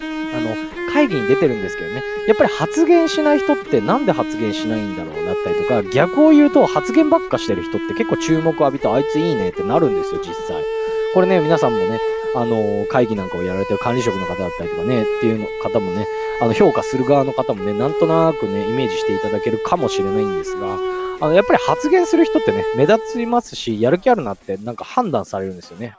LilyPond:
\new Staff \with { instrumentName = "violin" } { \time 4/4 \tempo 4 = 82 dis'4 f'8 g'8 gis'2 | g'4 dis'2 gis'4 | fis'2 e'2 | a'4 g'4 a'2~ |
a'2 b'2 | gis'4 a'2. | gis'4 a'2 g'4 | fis'4 b'4 a'2 | }